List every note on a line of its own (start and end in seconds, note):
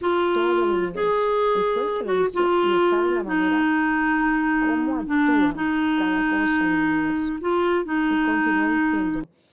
0.01 0.93 F4
0.93 2.05 G#4
2.05 2.28 F#4
2.33 3.25 F4
3.25 5.06 D#4
5.06 5.52 D4
5.54 7.39 D#4
7.40 7.84 F4
7.84 9.23 D#4